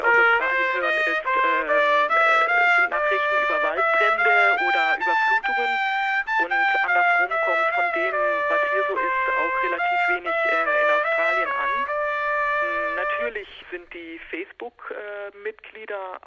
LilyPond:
\new Staff \with { instrumentName = "trumpet" } { \time 4/4 \tempo 4 = 144 ais'4 c''4 dis''4 c''4 | d''4 e''4 f''4 d''4~ | d''4 e''4 f''4 g''4 | a''4 g''2 a''8 g''8~ |
g''8 f''4 e''4 f''8 e''8 d''8~ | d''4. c''2 f''8~ | f''8 e''4 d''4 e''4 cis''8~ | cis''8 d''2.~ d''8 | }